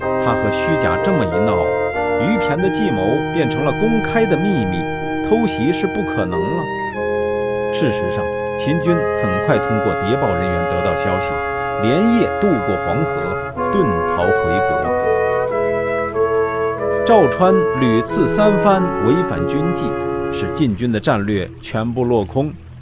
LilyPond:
<<
  \new Staff \with { instrumentName = "trumpet" } { \time 4/4 \tempo 4 = 93 c''2 f''2 | g''1~ | g''4.~ g''16 ais''4 gis''4~ gis''16~ | gis''4.~ gis''16 dis''4 f''4~ f''16~ |
f''1~ | f''4 cis''4 fis''4 dis''4 | e''4 cis''4 d''4 cis''4 | b'4 a'4 gis'2 | }
  \new Staff \with { instrumentName = "horn" } { \time 4/4 g'2 c''4 ais'4~ | ais'1~ | ais'2~ ais'8. c''4~ c''16~ | c''2~ c''8. cis''4~ cis''16~ |
cis''1~ | cis''4 gis'4 cis''4 b'4~ | b'4 a'4 b'4 a'4 | gis'4 fis'4 f'2 | }
  \new Staff \with { instrumentName = "trombone" } { \time 4/4 dis'2. d'4 | dis'1~ | dis'1~ | dis'4.~ dis'16 gis'2~ gis'16~ |
gis'1~ | gis'4 f'4 fis'2 | e'1~ | e'8 dis'8 cis'2. | }
  \new Staff \with { instrumentName = "tuba" } { \time 4/4 c'4. ais8 a4 ais4 | dis2.~ dis8. dis'16~ | dis'4.~ dis'16 g4 gis4~ gis16~ | gis2~ gis8. cis'4~ cis'16~ |
cis'1 | cis4 b4 a4 b16 a8. | gis4 a4 gis4 a4 | e4 fis4 cis2 | }
>>